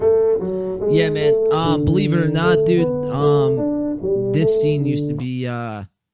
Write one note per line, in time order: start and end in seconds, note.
0.00 0.39 A3
0.39 0.79 F#3
0.80 1.19 G#3
1.19 1.59 A3
1.63 2.42 D3
2.42 2.77 A3
2.77 3.17 B3
3.19 3.57 A3
3.57 3.97 D4
4.01 4.39 G3
4.39 4.78 A3
4.78 5.18 D3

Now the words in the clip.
Yeah, man. Um, believe it or not, dude. Um, this scene used to be uh,